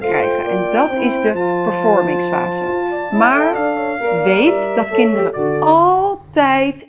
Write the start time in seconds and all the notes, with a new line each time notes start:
0.00 A3 F4 C5 F5
0.22 G5
0.44 A#3 D5
0.88 C4 E4 C5
1.32 F3 F4 A5
2.67 F4
2.90 D5
3.10 C#4 E4 E5
3.32 A4 G5
3.53 D4 D5 F5
3.76 C#5
3.98 A#3 A#4 D5
4.44 G3 E5
4.89 A3 A4 C#5
5.13 G4
5.31 D3 F#4 A4 D5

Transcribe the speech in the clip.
krijgen. En dat is de performingsfase. Maar weet dat kinderen altijd